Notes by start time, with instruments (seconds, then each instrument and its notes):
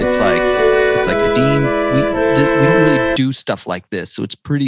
0.00 tuba B3, cello F#4, oboe B4, clarinet D5
0.56 tuba A3
1.08 tuba G#3, cello E4, clarinet E5
1.62 clarinet D5
2.12 tuba A3, oboe A4, clarinet C5